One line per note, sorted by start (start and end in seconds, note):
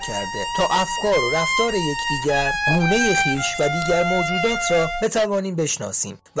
0.00 1.12 A#5
1.12 1.68 C6
1.68 2.24 A#5
2.28 2.80 G#5
2.80 3.36 G5
3.36 5.04 F5